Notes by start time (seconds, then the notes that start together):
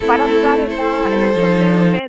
0.00 A3 C4 E4 A4
0.67 E4 A4 C5
1.04 G3
1.35 F3 D#4